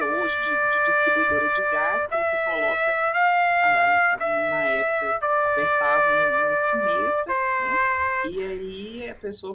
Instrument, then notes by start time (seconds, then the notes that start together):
trumpet
0.00 D5
2.11 E5
3.13 F5
4.19 E5
5.21 D5
7.28 C5